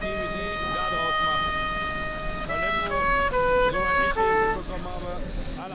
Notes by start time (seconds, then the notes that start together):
0.00 D#5
2.48 E5
2.89 C#5
3.31 B4
3.72 C#5
4.15 A4